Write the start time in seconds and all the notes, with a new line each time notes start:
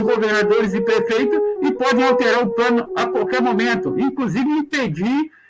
0.00 A4
0.22 G#4
0.69 A#4
1.12 G#4
1.55 F#4
1.75 B4
2.42 A#4
2.86 F#4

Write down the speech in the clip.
governadores e prefeitos e podem alterar o plano a qualquer momento, inclusive impedir